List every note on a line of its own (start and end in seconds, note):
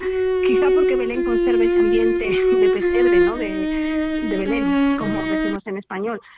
0.00 1.11 F#4
1.14 2.23 F4
2.23 2.78 F#4
2.78 3.33 F4
3.33 4.44 D#4
4.45 4.99 C#4
4.99 5.55 D#4